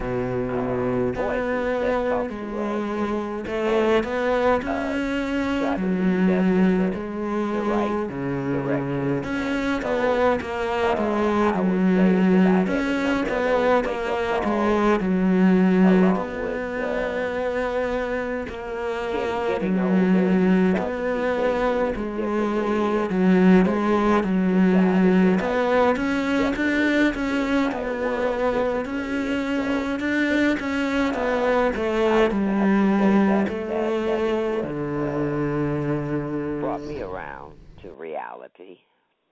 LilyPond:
\new Staff \with { instrumentName = "cello" } { \time 4/4 \tempo 4 = 52 b,4 b4 gis4 a8 b8 | cis'4 fis4 gis4 cis4 | cis'8 b8 ais8 gis8 fis4 cis'8 b8 | ais8 gis8 fis4 b2 |
ais4 fis4 b4 gis4 | fis8 gis8 fis4 b8 cis'8 d'8 cis'8 | b4 cis'4 d'8 cis'8 b8 a8 | g4 a4 d2 | }